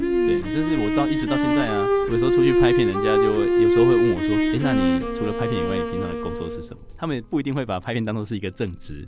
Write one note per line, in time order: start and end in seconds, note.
0.00 0.42 F4
0.44 1.27 D#4
1.27 1.66 D4
1.66 2.08 G4
2.11 2.92 F4
2.92 3.34 G4
3.34 4.16 F4
4.16 4.57 D#4
4.61 5.01 C4
5.01 6.67 A#3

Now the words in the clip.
嗯、对，但是我到一直到现在啊，我有时候出去拍片，人家就有时候会问我说：“哎、欸，那你除了拍片以外，你平常的工作是什么？”他们不一定会把拍片当做是一个正职。